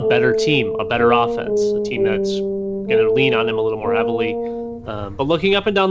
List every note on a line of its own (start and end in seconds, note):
0.00 0.95 A3
0.97 1.44 A#3
1.44 1.92 G#3
1.95 2.87 G3
2.87 3.82 A3
3.83 4.78 A#3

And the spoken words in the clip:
better team, a better offense, a team that's going to lean on him a little more heavily. Uh, but looking up and down